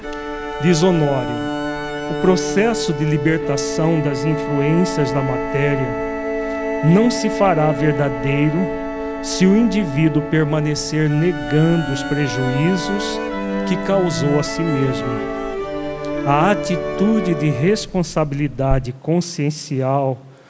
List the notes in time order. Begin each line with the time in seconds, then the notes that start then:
0.00 D4 A4 F#5
1.12 D3
3.38 A3 C#4 E5
11.05 D4 F#5
11.65 C#4
12.16 B3 B4
12.75 A3
13.30 G3 E5
13.90 E3
14.41 A3 C#4 A4
15.00 G4
15.58 D3 D4 D5
16.15 E4
16.70 A3 F#4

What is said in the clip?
Diz Honório: o processo de libertação das influências da matéria não se fará verdadeiro se o indivíduo permanecer negando os prejuízos que causou a si mesmo. A atitude de responsabilidade consciencial